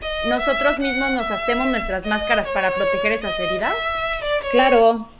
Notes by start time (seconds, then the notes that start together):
0.01 D#5
0.39 E5
0.80 F#5
1.18 E5
2.04 D#5
2.44 C#5
3.21 D#5
3.63 E5
4.21 D5
4.42 C#5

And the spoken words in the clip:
nosotros mismos nos hacemos nuestras máscaras para proteger esas heridas? Claro.